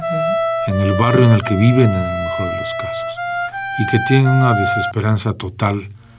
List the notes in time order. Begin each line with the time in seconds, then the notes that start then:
0.00 E5
0.69 D5
1.41 E5
3.15 F5
3.51 G5
4.23 F5